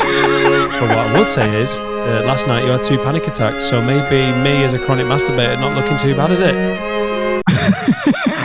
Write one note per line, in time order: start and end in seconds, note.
0.00 0.68 C#3
0.00 0.69 F4
0.00 0.68 G#4
0.00 0.67 C#5
0.68 1.36 C#4
0.68 4.74 G#4
0.68 1.37 C#5
0.68 1.38 F5
1.37 3.39 G#3
1.37 3.40 C5
1.37 3.37 D#5
3.37 4.06 C#4
3.37 6.76 C#5
3.37 4.72 F5
4.08 4.75 C4
4.72 5.41 A#3
4.72 5.42 F#4
4.72 5.40 F#5
5.41 6.08 G#3
5.41 6.09 G#4
5.41 6.07 F5
6.07 6.76 F#3
6.07 6.76 A#4
6.07 7.42 D#5
6.76 7.42 G#3
6.76 7.10 G#4
6.76 7.42 C5
7.11 7.42 F#4